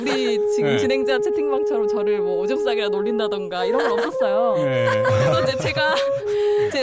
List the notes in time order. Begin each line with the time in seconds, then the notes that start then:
0.00 G#4
3.58 A#4
4.11 C5
5.68 C#5
6.20 G#4